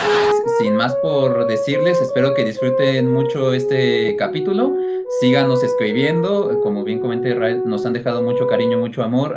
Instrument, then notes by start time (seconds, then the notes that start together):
horn
0.02 G#4
0.43 A#4
0.63 C5
0.86 C#5
1.71 C5
2.08 C#5
2.55 C5
2.95 A#4
3.38 G#4
4.22 F#4
5.04 B4
5.88 A#4
6.32 G#4
6.74 F#4
8.04 B4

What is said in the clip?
Sin más por decirles, espero que disfruten mucho este capítulo. Síganos escribiendo, como bien comenté Israel, nos han dejado mucho cariño, mucho amor.